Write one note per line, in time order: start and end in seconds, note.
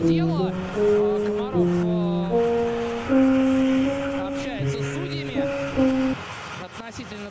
0.00 0.36 E3
0.36 0.74 F#3
0.74 1.51 G#3
1.53 2.29 F3
2.29 3.06 A#3
3.08 3.83 C4
3.83 4.59 C#4
4.59 5.34 C#3
5.34 5.73 C#4
5.75 6.14 C4